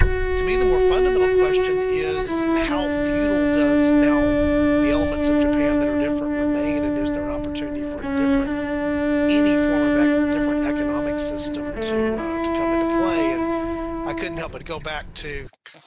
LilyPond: \new Staff \with { instrumentName = "cello" } { \time 4/4 \tempo 4 = 133 fis'1~ | fis'4 e'4 d'2~ | d'1~ | d'1~ |
d'4.~ d'16 cis'4 d'4~ d'16~ | d'1~ | d'2 a4 e'4~ | e'1 | }